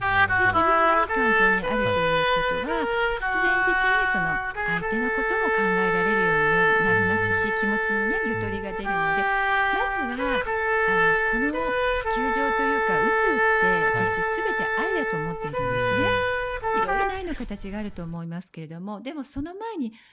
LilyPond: \new Staff \with { instrumentName = "oboe" } { \time 4/4 \tempo 4 = 112 g'8 fis'8 e'4 a'4 b'4~ | b'4 ais'4 fis'2~ | fis'8 gis'8 a'2.~ | a'1~ |
a'8 g'2~ g'8 b'8 a'8~ | a'4. b'4 a'4.~ | a'1~ | a'4 b'2 a'8 g'8 | }